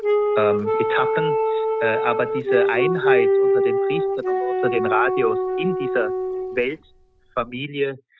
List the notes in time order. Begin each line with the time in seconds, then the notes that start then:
0.00 G#4
0.62 A4
2.44 G4
2.71 F#4
3.01 G4
4.21 F#4